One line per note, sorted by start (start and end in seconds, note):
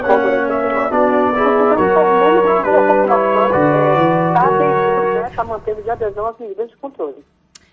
0.00 0.91 A#3
0.00 0.90 C#4
0.00 0.87 C#5
0.00 0.46 F#5
0.49 0.91 E5
0.90 1.78 B3
0.90 1.33 D4
0.90 1.34 F#4
0.90 1.76 D5
1.34 1.77 E4
1.34 1.78 G#4
1.76 2.64 F#3
1.76 2.43 F#4
1.76 2.63 A#4
1.76 2.63 C#5
2.46 2.64 E4
2.63 3.51 G3
2.63 3.07 D4
2.63 3.06 B4
2.63 4.37 B4
3.07 3.50 E4
3.07 3.52 C#5
3.52 3.95 D3
3.52 5.26 F#4
3.52 4.39 D5
3.95 4.38 E3
4.40 5.27 F#3
4.40 5.29 A#4
4.40 5.27 C#5